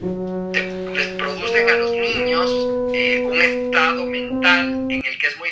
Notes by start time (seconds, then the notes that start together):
0.01 F#3
1.41 A#3
2.15 B3
4.29 C4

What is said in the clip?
te, les producen a los niños eh, un estado mental en el que es muy